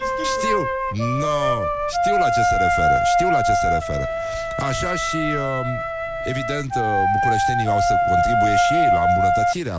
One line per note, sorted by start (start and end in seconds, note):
0.00 0.94 C5
0.98 1.92 D5
1.92 3.80 F5
3.80 6.65 E5
6.69 7.65 G5
7.65 9.53 F5